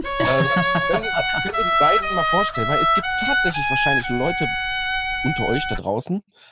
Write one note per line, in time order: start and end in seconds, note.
0.04 1.02 C#5
1.02 1.52 F#5
1.52 2.01 E5
2.01 2.51 D#5
2.53 3.02 E5
3.02 3.52 F#5
3.53 4.03 G#5
4.03 5.79 F#5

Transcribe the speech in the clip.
Ähm, können, können wir die beiden mal vorstellen, weil es gibt tatsächlich wahrscheinlich Leute unter euch da draußen,